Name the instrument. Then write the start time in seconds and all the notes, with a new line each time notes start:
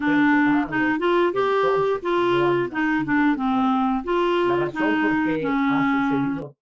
clarinet
0.00 D4
0.68 D#4
0.99 F4
1.33 G4
2.02 F4
2.71 D#4
3.04 D4
3.36 C4
4.04 F4
4.72 D#4
5.39 C#4